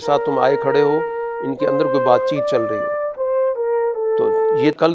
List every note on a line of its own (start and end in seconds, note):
0.01 1.58 A#4
1.58 2.35 C5
2.35 3.14 D5
3.17 3.55 C5
3.55 3.94 A#4
3.94 4.73 A4